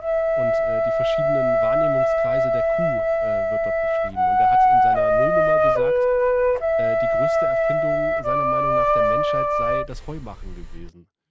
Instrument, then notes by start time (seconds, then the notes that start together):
flute
0.00 E5
4.13 F#5
4.95 D#5
5.75 B4
6.60 E5
8.23 D5